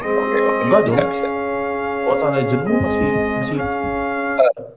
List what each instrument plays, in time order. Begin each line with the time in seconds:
0.00 tuba G#3, trombone C4, horn G#4, trumpet D#5
0.88 trombone C#4, tuba C#4, trumpet F5
2.66 trombone G#3, tuba C4, trumpet D#5
3.54 trombone C#4, tuba C#4, trumpet F5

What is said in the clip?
oke oke bisa dong. bisa kuota legendmu masih masih uh,